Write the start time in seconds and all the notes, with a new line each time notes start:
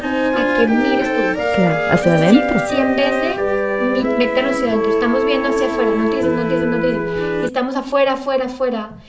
0.00 C4 D#4 C5 G#5
0.33 D4 F4
0.67 D#4 G4 A#4 G5
1.02 A4 C5
1.34 A#3 A#4 D5 F5
1.71 G#4
2.02 B3 G4 G5
2.34 F5
2.68 C4 D#5
2.99 C5
3.35 G3 B4 D5
3.99 G#3 E4 E5
4.68 A3 A4 C#5
6.20 E3 B4
6.87 G#4
7.19 D4